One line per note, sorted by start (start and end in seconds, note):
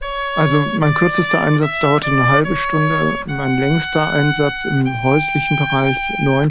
0.01 0.81 C#5
0.81 1.61 D5
1.61 2.01 E5
2.02 2.43 D5
2.43 3.24 C#5
3.28 4.84 F#5
4.84 6.46 G5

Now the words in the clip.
Also mein kürzester Einsatz dauerte eine halbe Stunde, mein längster Einsatz im häuslichen Bereich neun